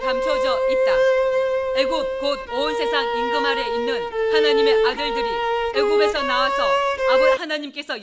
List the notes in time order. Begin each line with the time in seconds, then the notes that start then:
0.00 C5
2.46 A#4
4.11 A4
4.95 A#4
5.73 G#4
6.16 C#5
6.98 C5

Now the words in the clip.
감춰져 있다. 애굽 곧온 세상 임금 아래 있는 하나님의 아들들이 애굽에서 나와서 아버 하나님께서